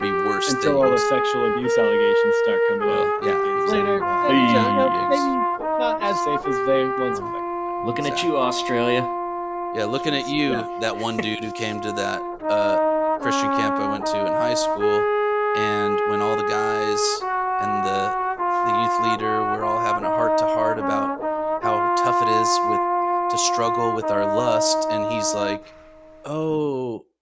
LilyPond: \new Staff \with { instrumentName = "trombone" } { \time 4/4 \tempo 4 = 75 g'4 gis'4 ais'4. gis'8 | g'4 f'2 dis'8 f'8 | g'4 f'2.~ | f'2.~ f'8 dis'8~ |
dis'8 cis'4 dis'4 gis'4.~ | gis'4. fis'4. f'4 | fis'8 f'8 dis'4 cis'8 dis'8 f'4~ | f'2 dis'2 | }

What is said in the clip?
be worse until things. all the sexual abuse allegations start coming well, out yeah exactly. later well, maybe, you know, maybe, not as safe as they once well, expected looking exactly. at you australia yeah, looking at you, yeah. that one dude who came to that uh, Christian camp I went to in high school, and when all the guys and the the youth leader We're all having a heart to heart about how tough it is with to struggle with our lust, and he's like, "Oh,